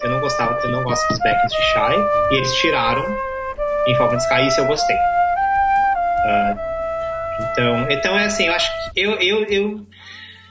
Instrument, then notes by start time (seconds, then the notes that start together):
flute
0.00 D5
0.86 D#5
1.19 F5
1.50 D#5
1.79 D5
2.36 C5
3.57 D5
4.14 E5
4.76 F5
5.35 G5
5.95 F5
6.55 E5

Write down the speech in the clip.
Eu não gostava, eu não gosto dos backings de Shy. E eles tiraram em Falcon Sky, isso eu gostei. Ah, então, então é assim, eu acho que eu eu, eu,